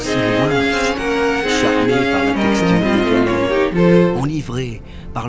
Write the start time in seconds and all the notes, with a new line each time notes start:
0.00 C4 D#4 G#4 D#5
0.50 C#4 F5
0.72 C4
0.95 A#3 A#4 F#5
1.42 C4 D#4 G#4
1.88 C#4 F5
2.34 G3 A#4 D#5
2.60 F3
2.81 G3 C4 F4
3.03 A3
3.25 A#3 C#4 C#5
3.48 D#4 G4
3.71 F3 F4 A4 C5